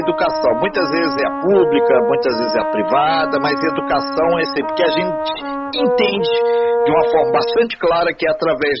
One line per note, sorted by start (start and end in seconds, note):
0.00 0.73 D#4
0.73 1.50 C#4
1.50 2.27 A#3
2.28 3.05 D#4
3.05 4.59 C#4
4.60 5.37 D#4
5.37 5.74 C#4
5.74 6.12 B3
6.15 7.69 A#3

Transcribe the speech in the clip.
educação. Muitas vezes é a pública, muitas vezes é a privada, mas educação é sempre, porque a gente entende de uma forma bastante clara que é através